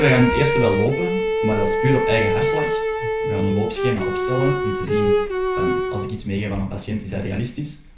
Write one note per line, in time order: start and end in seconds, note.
0.00 0.88 A#4
0.89 3.74 A4
3.74 3.96 G4
3.98 4.87 F#4
4.87 5.29 G#4
5.29 6.18 F#4